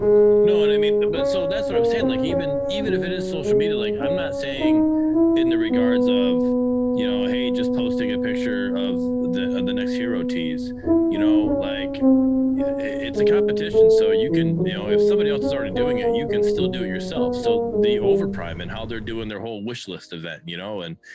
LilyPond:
\new Staff \with { instrumentName = "tuba" } { \time 4/4 \tempo 4 = 105 gis2 cis'4 ais8 c'8 | cis'4 fis4 gis4 cis'4 | dis'4 e'4 b2~ | b1~ |
b2. e'8 dis'8 | cis'4 c'4 cis'4 gis4 | a4 e8 fis8 gis4 cis'8 b8 | ais8 gis8 fis4 b8 ais8 gis8 g8 | }